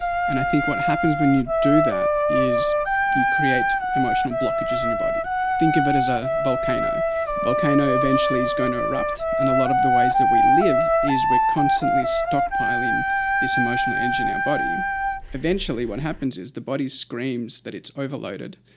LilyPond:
\new Staff \with { instrumentName = "flute" } { \time 4/4 \tempo 4 = 126 f''2. e''4 | d''2 g''2 | fis''4 e''2 fis''4~ | fis''4 e''2~ e''16 d''8.~ |
d''2.~ d''16 e''8.~ | e''16 fis''4 g''4 e''4 a''8.~ | a''16 g''8 f''8 e''8 f''8 g''4.~ g''16~ | g''1 | }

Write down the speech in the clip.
And I think what happens when you do that is you create emotional blockages in your body. Think of it as a volcano. Volcano eventually is going to erupt, and a lot of the ways that we live is we're constantly stockpiling this emotional energy in our body. Eventually, what happens is the body screams that it's overloaded,